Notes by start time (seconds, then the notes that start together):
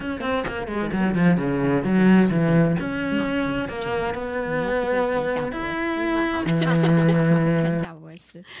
0.00 C#4
0.21 C4
0.47 A#3
0.67 G#3
0.92 F#3
1.15 F3
1.37 C#3
1.83 F#3
2.30 E3
2.79 C#4
3.69 A#3
4.14 B3
5.52 E4
6.45 E3